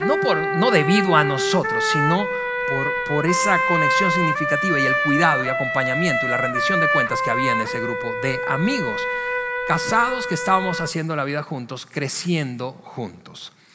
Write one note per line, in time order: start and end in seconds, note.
0.00 1.62 G4
1.62 2.17 A4
2.17 3.26 B4
3.26 4.34 C5
4.34 5.43 D5
5.44 6.53 E5
6.53 7.08 D5
7.10 7.64 C5
7.65 10.92 B4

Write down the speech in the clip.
No, por, no debido a nosotros, sino por, esa conexión significativa y el cuidado y acompañamiento y la rendición de cuentas que había en ese grupo de amigos, casados que estábamos haciendo la vida juntos, creciendo juntos.